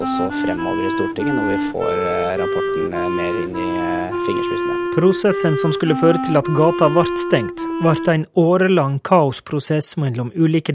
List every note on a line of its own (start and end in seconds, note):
0.00 0.28 C4
0.28 0.56 D4
0.56 1.14 E4
1.15 1.74 D4
1.77 2.34 A4
2.34 2.90 G4
2.90 3.49 F4
3.50 4.08 E4
4.08 5.24 F4
5.25 5.81 G4
5.81 6.40 C4
6.40 7.54 F4
7.54 8.12 E4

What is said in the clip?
også fremover i Stortinget, når vi får eh, rapporten eh, mer inn i eh, fingerspissene. Prosessen som skulle føre til at gata ble stengt, ble en årelang kaosprosess mellom ulike